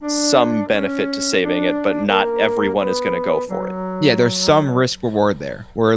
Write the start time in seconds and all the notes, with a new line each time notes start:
0.00 D4
0.72 C#4
1.42 D4
2.08 A#3
2.77 B3
3.49 F#3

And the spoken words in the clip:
some benefit to saving it, but not everyone is going to go for it. Yeah, there's some risk reward there where